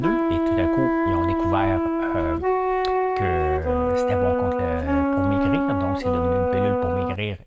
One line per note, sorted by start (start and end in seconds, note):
0.00 2.39 E4
2.39 3.59 F#4
3.62 4.82 B3
4.83 6.01 C#4
6.01 7.16 B3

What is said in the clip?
2, et tout à coup, ils ont découvert euh, que c'était bon contre pour maigrir, donc c'est devenu une pilule pour maigrir